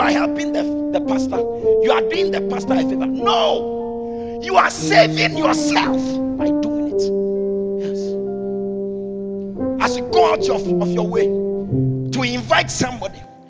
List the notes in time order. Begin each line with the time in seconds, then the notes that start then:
0.00 D4
1.05 C4
1.34 A#3
1.62 A3
2.14 G3
2.66 C4
3.19 A#3
4.77 D#3
5.33 D#4
5.57 D4
5.84 C4
6.38 D4
6.89 G3
9.58 C4
9.83 B3
10.10 A3
10.38 G3
10.65 F3
11.13 G3
11.71 C3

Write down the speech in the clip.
are helping the, the pastor. You are doing the pastor a favor. No. You are saving yourself by doing it. Yes. As you go out of, of your way to invite somebody,